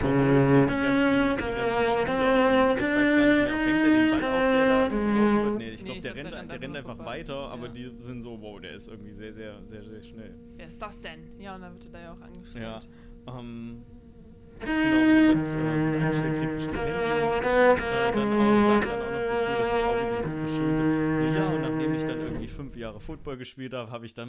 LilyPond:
\new Staff \with { instrumentName = "cello" } { \time 4/4 \tempo 4 = 86 cis4 cis'4 ais4 c'4 | d'4 dis'4 c'4 gis4 | ais1~ | ais1~ |
ais1~ | ais4 dis'4 dis2 | ais4 b8 ais8 gis4 ais4~ | ais4 dis2. | }